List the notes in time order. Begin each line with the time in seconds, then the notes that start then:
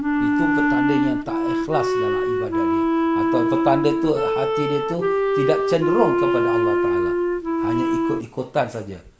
0.00 D4
1.25 E4
1.68 F#4
2.48 E4
4.12 A4
4.99 G4
5.78 F4
7.41 E4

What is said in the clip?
Itu petanda yang tak ikhlas dalam ibadat dia. Atau petanda tu hati dia tu tidak cenderung kepada Allah Ta'ala. Hanya ikut-ikutan saja.